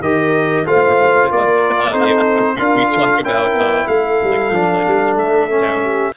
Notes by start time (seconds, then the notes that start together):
0.00 D#3 G4 A#4 D#5
0.65 A3 F4 C5 F5
1.30 A#3 A#4 D5
1.90 C4 D#4 A4 C5
2.58 D4 F4 A#4 F5
2.88 A4
3.22 C#4 E4 A#4 G5
3.54 B3
3.87 A3 A4 F5
4.23 G3
4.50 F3 D4
4.87 G3
5.15 A3 E5
5.49 C#4
5.81 G4